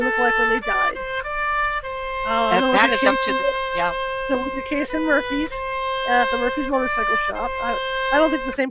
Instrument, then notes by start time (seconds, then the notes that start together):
oboe
0.00 A4
0.61 D5
0.94 C5
1.23 D5
1.83 C5
4.88 B4
5.50 C5
6.72 D5
7.33 C5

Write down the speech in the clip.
look like when they died. Uh, That, that is up to the yeah. there was a case in Murphy's at the Murphy's Motorcycle Shop. I, I don't think the same